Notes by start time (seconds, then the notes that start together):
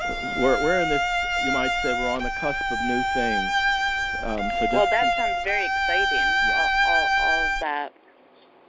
0.00 F5
2.19 G5
4.38 F5
5.46 G5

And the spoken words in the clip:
we're we're in this. You might say we're on the cusp of new things. Um, so just well, that keep- sounds very exciting. Yeah. All, all all of that.